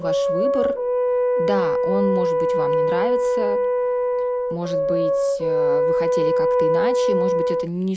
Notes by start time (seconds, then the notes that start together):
0.00 C#5
0.76 B4
4.62 C#5
5.39 B4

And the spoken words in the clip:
ваш выбор. Да, он, может быть, вам не нравится, может быть, э, вы хотели как-то иначе, может быть, это не